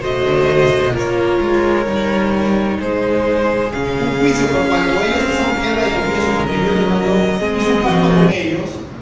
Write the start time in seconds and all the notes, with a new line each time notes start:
0.00 A3 F#4 C5 D#5
0.92 A#3 F4 A#4 C#5
1.41 G#3
1.85 G3 D#4
2.79 G#3 G#4 C5
3.70 C#3 C#4 F5
4.62 C#4
5.08 C4
5.56 A#3 A#4
6.05 G#3
6.46 F#3 D#5
7.39 G#3 C4 G#4
7.85 F3 F#4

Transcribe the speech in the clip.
pero también una esperanza. Un juicio por cuando ellos son piedra de tropiezo, porque Dios les mandó, hizo un pacto con ellos